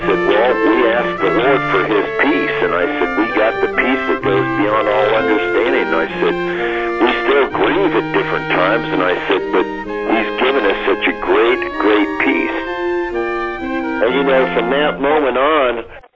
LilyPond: <<
  \new Staff \with { instrumentName = "trumpet" } { \time 4/4 \tempo 4 = 128 d''4 c''4 d''8 e''8 f''4 | e''2 f''4 g''4 | e''4 c''4 e''4 f''4 | g''4 gis''8 g''8 f''2 |
g''1 | ais''4 gis''2.~ | gis''4 ais''2 a''4 | g''2 f''2 | }
  \new Staff \with { instrumentName = "oboe" } { \time 4/4 a'2~ a'8 cis''8 d''4 | cis''2 d''2 | c''4 g'4 c''2 | ais'4 c''4 d''2 |
ais'1~ | ais'4 c''2. | cis''2~ cis''16 c''4.~ c''16 | d''4 c''8 ais'8 a'2 | }
  \new Staff \with { instrumentName = "viola" } { \time 4/4 f'4 e'4 f'8 g'8 a'4~ | a'2. g'4~ | g'4 e'4 g'4 c'8 f'8~ | f'8 e'8 f'2. |
dis'1~ | dis'1 | f'4 g'2 f'4~ | f'4 e'4 c'2 | }
  \new Staff \with { instrumentName = "tuba" } { \time 4/4 f8 g8 a8 g8 f8 e8 d4 | a2 d'8 c'8 b8 g8 | c'4 c4 ais4 a4 | g4 f4 ais2 |
dis2. dis'4 | g4 gis2. | cis'4 dis'4 e'4 f'4 | ais4 c'4 f2 | }
>>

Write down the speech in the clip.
said, well, we asked the Lord for his peace. And I said, we got the peace that goes beyond all understanding. And I said, we still grieve at different times. And I said, but he's given us such a great, great peace. And you know, from that moment on,